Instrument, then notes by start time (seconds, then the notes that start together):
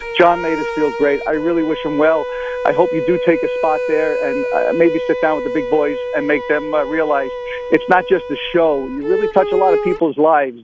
violin
0.00 A#4
1.33 B4
9.02 A4
9.34 G#4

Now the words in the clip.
John made us feel great. I really wish him well. I hope you do take a spot there and uh, maybe sit down with the big boys and make them uh, realize it's not just a show. You really touch a lot of people's lives.